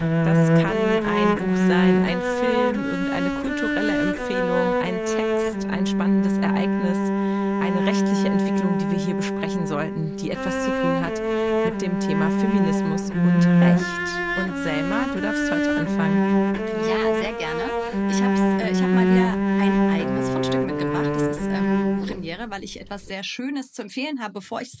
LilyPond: \new Staff \with { instrumentName = "cello" } { \time 4/4 \tempo 4 = 87 e4 a8 gis8 fis4 b4 | cis'4 d'4 b4 a4 | g1~ | g2. c'4 |
a4 g2 f4 | f'4 cis'4 d'4 g4 | a4 ais4 g4 fis4 | g4 c4 d4 g4 | }